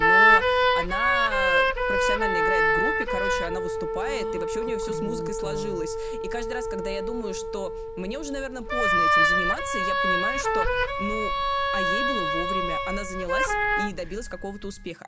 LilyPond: \new Staff \with { instrumentName = "oboe" } { \time 4/4 \tempo 4 = 138 a'4 b'4 cis''4 c''4 | b'4 a'2 b'4 | a'1~ | a'1~ |
a'1 | d''2 cis''2 | a'8 b'8 cis''2.~ | cis''2~ cis''8 c''8 gis'4 | }